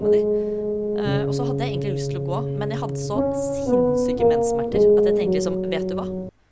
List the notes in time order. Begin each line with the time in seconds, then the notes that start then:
0.00 G#3
1.05 C#3
3.14 C#4
3.66 B3
4.19 A#3
4.73 G#3
5.24 F#3